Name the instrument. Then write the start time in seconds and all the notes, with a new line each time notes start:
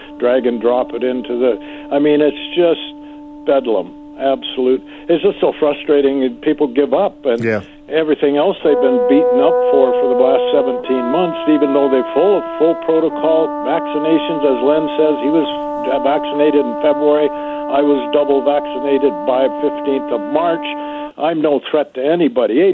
trombone
0.00 D4
8.63 B3
10.83 E4
13.08 D4